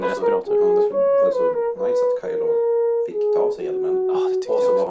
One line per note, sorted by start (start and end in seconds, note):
0.01 0.21 B4
0.21 0.44 A#4
0.46 0.90 G#4
0.90 1.32 C#5
1.32 1.54 B4
1.54 1.76 A#4
1.76 2.21 B4
2.23 3.11 A#4
3.11 3.55 G#4
3.57 4.45 F#4
4.45 4.87 B4